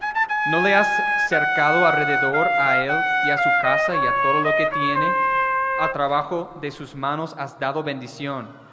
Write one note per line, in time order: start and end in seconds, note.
0.00 0.13 G#5
0.14 0.27 A5
0.28 1.30 G#5
1.30 2.33 F#5
2.33 2.85 F5
2.88 3.37 F#5
3.37 3.63 F5
3.63 3.89 D#5
3.92 4.44 C#5
4.44 4.70 D#5
4.71 4.95 C#5
4.95 5.99 C5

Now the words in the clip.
¿No le has cercado alrededor a él y a su casa y a todo lo que tiene? Al trabajo de sus manos has dado bendición